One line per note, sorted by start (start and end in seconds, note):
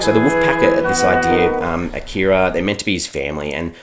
0.00 1.24 E3
0.00 0.83 E4
0.00 0.82 G#4
0.00 1.66 B4
0.82 1.65 B3
0.82 1.65 F#4
1.26 1.67 D#3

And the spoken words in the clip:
So the wolf pack, this idea, um, Akela, they're meant to be his family, and